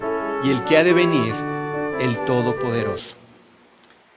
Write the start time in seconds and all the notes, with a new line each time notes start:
0.00 A3 C#4 E4 A4
0.20 G#3
0.43 F#3 F#4
0.62 D4
0.85 E3 E4 G4 C#5
1.27 D3 F#4 A4 D5
1.73 D4
1.91 C4 E4
2.13 B3 D4 G4
2.36 A3 A4
2.56 G3 G4 B4
2.76 A3 C5